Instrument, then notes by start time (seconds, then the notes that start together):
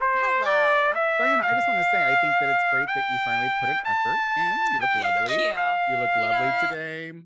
trumpet
0.00 C5
0.45 D5
0.94 E5
1.42 F5
2.87 G5
3.84 A5
4.80 G5
5.03 F5
5.28 D#5
5.56 F5